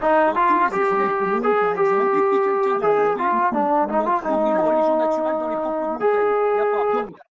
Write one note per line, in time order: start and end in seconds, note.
0.01 0.35 D#4
0.35 0.70 F4
0.71 1.41 G4
1.43 1.76 G#4
1.76 2.82 G4
2.82 3.17 G#4
3.18 3.53 F4
3.53 3.88 D4
3.88 4.05 D#4
4.05 4.23 F4
4.23 5.99 D#4
5.99 7.05 G#4